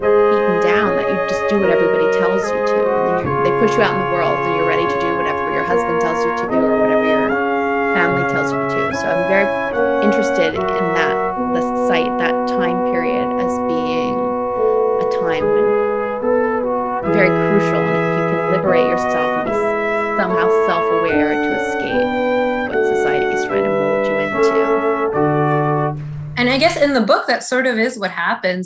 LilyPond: <<
  \new Staff \with { instrumentName = "trumpet" } { \time 4/4 \tempo 4 = 74 dis''1 | cis''1 | dis''4 f''4. e''8 gis''4 | fis''4 e''4 dis''2~ |
dis''1~ | dis''4 e''2 dis''4 | e''4 cis''4 fis''4 g''4 | fis''4 e''2 d''4 | }
  \new Staff \with { instrumentName = "horn" } { \time 4/4 c''4 cis''2 c''4 | gis'2. ais'4 | gis'2. cis''4~ | cis''4 ais'4 b'2~ |
b'1~ | b'1~ | b'4 a'2 b'4 | fis'4 b'4 a'2 | }
  \new Staff \with { instrumentName = "trombone" } { \time 4/4 gis'2 ais'4 gis'8 fis'8 | f'1 | dis'4 cis'2 e'4 | cis'4 fis'2.~ |
fis'2. gis'4 | a'8 fis'8 gis'2 fis'4 | e'2 d'2~ | d'2 cis'4 fis'4 | }
  \new Staff \with { instrumentName = "tuba" } { \time 4/4 gis4 cis'4 fis4 gis4 | cis2 cis'4 ais4 | c'4 cis'4 cis4 cis'4 | ais4 fis4 b2~ |
b2 a4 gis4 | b4 e2 b4 | gis4 a4 d'8 cis'8 b4 | a4 g4 a4 d4 | }
>>